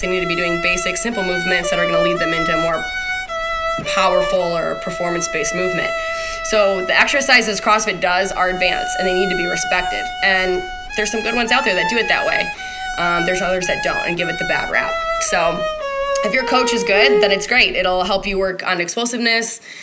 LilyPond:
\new Staff \with { instrumentName = "violin" } { \time 4/4 \tempo 4 = 110 e''2 fis''4 d''4 | e''4 fis''4 e''4 d''4 | e''1~ | e''2. fis''4~ |
fis''1 | gis''4 a''4 gis''4 fis''4~ | fis''4 gis''4 fis''4 e''4 | dis''4 cis''4 ais'4 gis'4 | }